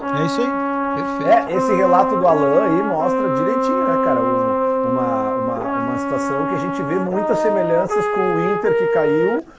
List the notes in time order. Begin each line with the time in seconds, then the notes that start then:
0.00 C#4
1.51 C4
2.27 C#4
2.98 C4
5.61 C#4
7.12 D#4
7.89 G#4
8.63 A#4